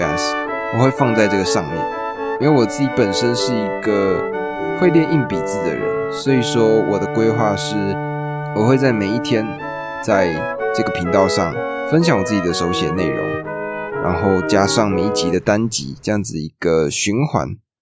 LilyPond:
<<
  \new Staff \with { instrumentName = "trumpet" } { \time 4/4 \tempo 4 = 125 d''4 e''4 fis''4 a''4~ | a''4 fis''2 e''4~ | e''4 fis''2 e''4~ | e''4 fis''2.~ |
fis''2.~ fis''8 g''8 | a''4 gis''4 fis''4 e''4 | fis''4 dis''4 cis''4 dis''4 | b'4 ais'2 gis'4 | }
  \new Staff \with { instrumentName = "horn" } { \time 4/4 a'1~ | a'2 b'2 | a'4. g'8 a'8 fis'8 b'4 | a'1~ |
a'1~ | a'4 b'8 cis''4. b'4 | cis''4 b'4 ais'2 | gis'2 g'4 dis'4 | }
  \new Staff \with { instrumentName = "trombone" } { \time 4/4 fis'4 e'4 d'4 cis'8 d'8 | e'8 cis'8 d'2. | cis'4 d'2. | cis'4 d'2.~ |
d'1 | e'4 d'8 e'8 fis'4 gis'4 | cis'4 dis'8 e'8 fis'4 g'4 | dis'4 e'4 dis'8 cis'8 b4 | }
  \new Staff \with { instrumentName = "tuba" } { \time 4/4 d'4 cis'4 d'4 a8 b8 | cis'8 a8 d'8 cis'8 b8 a8 g4 | a8 g8 fis8 e8 d4 g4 | a4 d2.~ |
d2. d'4 | cis'4 b4 a4 gis4 | ais4 b4 fis8 e8 dis4 | gis4 cis4 dis4 gis4 | }
>>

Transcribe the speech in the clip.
S，我会放在这个上面。因为我自己本身是一个会练硬笔字的人，所以说我的规划是，我会在每一天在这个频道上分享我自己的手写内容。然后加上每一集的单集，这样子一个循环，